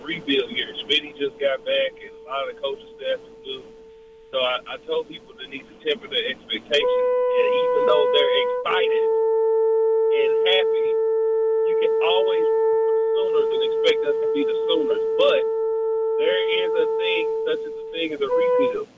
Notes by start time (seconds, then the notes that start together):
0.00 A4
6.79 B4
8.67 A4
18.27 B4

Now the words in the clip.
rebuild year. Smitty just got back, and a lot of the coaching staff is new. So I, I told people they need to temper their expectations. And even though they're excited and happy, you can always root for the Sooners and expect us to be the Sooners. But there is a thing, such as a thing as a rebuild.